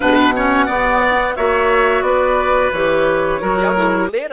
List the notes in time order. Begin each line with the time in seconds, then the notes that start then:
0.00 B2 D4 B4 F#5
0.35 C#4 C#5
0.66 B3 D5
1.36 A#3 F#4 C#5 E5
2.01 B3 B4 D5
2.71 E3 G4 C#5
3.40 F#3 F#4 A#4
3.76 E4